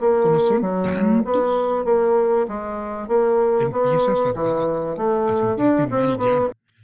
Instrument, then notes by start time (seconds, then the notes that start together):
bassoon
0.00 A#3
0.60 F#3
1.24 B3
1.84 A#3
2.47 G#3
3.08 A#3
3.71 B3
4.34 E3
4.96 A3
5.56 D4
5.90 C4
6.17 B3